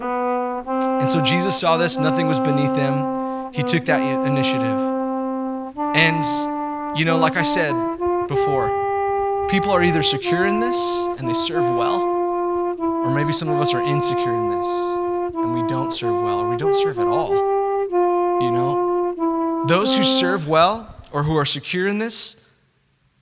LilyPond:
\new Staff \with { instrumentName = "saxophone" } { \time 4/4 \tempo 4 = 94 b4 c'4. b8 c'4~ | c'4. b8 c'2~ | c'4 d'2 c'8 d'8 | e'8 f'8 g'2. |
f'4. e'8 f'2 | e'4 f'2. | e'4 f'4 g'8 f'8 g'4 | f'2 e'4 c'4 | }